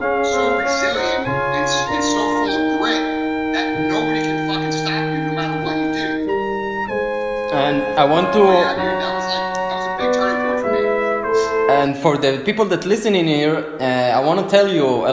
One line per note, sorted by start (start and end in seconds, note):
0.00 1.25 C#4
0.00 0.31 C#4
0.00 0.62 G#4
0.00 0.93 F5
0.31 0.62 C4
0.62 0.93 C#4
0.62 0.92 C#5
0.92 1.25 D#4
0.92 1.24 C5
0.92 1.25 F#5
1.24 1.89 C#3
1.24 2.50 F4
1.24 1.86 C#5
1.24 1.86 G#5
1.86 2.48 D4
1.86 6.87 A#4
1.86 2.47 A#5
2.47 3.73 D#4
2.47 8.11 D#4
2.47 6.22 G5
3.75 5.62 D#3
5.65 6.25 D#4
6.25 6.87 G3
6.25 6.87 A#5
6.87 8.13 G#3
6.87 8.11 C5
6.87 8.75 G#5
8.11 8.76 C#4
8.11 8.74 F4
8.11 9.97 C#5
8.76 10.00 F#3
8.76 10.63 F#4
8.76 9.99 A#5
9.97 10.62 B3
9.97 11.22 B4
9.97 10.61 D5
10.62 11.24 G#3
10.62 11.87 E4
10.62 11.23 E5
11.23 11.86 A3
11.23 11.87 A4
11.23 11.85 C5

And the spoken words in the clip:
so resilient and, and so full of grit that nobody can fucking stop you no matter what you do. And I want to. Oh, yeah, dude, that was like that was a big turning point for me. And for the people that listen in here, uh, I want to tell you a